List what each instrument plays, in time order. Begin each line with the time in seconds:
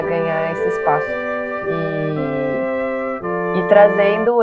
0.00 tuba G3, trombone G4, horn B4, trumpet D5
0.57 tuba A3
0.81 horn C5
1.06 tuba B3, horn D5
1.62 tuba G3
2.15 tuba C4, horn C5, trumpet E5
3.20 tuba F3, trombone F4, horn A4, trumpet D5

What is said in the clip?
ganhar esse espaço. E, e trazendo